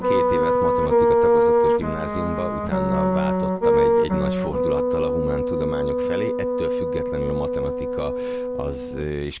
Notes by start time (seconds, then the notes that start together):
0.00 B3
0.88 A#3
1.81 G#3
2.70 F#3
3.60 A#3
4.09 F#3
4.49 B3